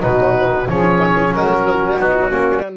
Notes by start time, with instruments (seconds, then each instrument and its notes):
0.00 double bass B2, trombone D#4, saxophone F#4, oboe B4
0.68 double bass F3, trombone C#4, saxophone G#4, oboe C#5
1.32 double bass F#3, saxophone F#4, oboe A#4
1.98 double bass B3, trombone D#4, oboe F#4
2.30 double bass A#3, trombone C#4